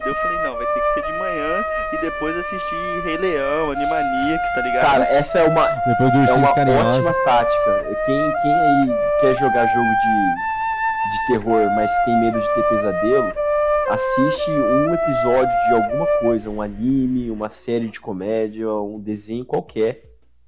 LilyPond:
\new Staff \with { instrumentName = "flute" } { \time 4/4 \tempo 4 = 117 dis''4 d''4 dis''2 | d''2.~ d''16 f''8.~ | f''2~ f''16 e''4 f''8.~ | f''4~ f''16 c''4 d''4 dis''8.~ |
dis''16 f''4 d''4 g''4.~ g''16~ | g''16 a''2 f''4.~ f''16 | d''4 dis''4 d''4 c''4 | d''4 e''4 f''4 d''4 | }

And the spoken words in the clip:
Daí eu falei, não, vai ter que ser de manhã e depois assistir Rei Leão, Animaniacs, tá ligado? Cara, essa é uma, depois é uma ótima tática. Quem, quem aí quer jogar jogo de, de terror, mas tem medo de ter pesadelo, assiste um episódio de alguma coisa, um anime, uma série de comédia, um desenho qualquer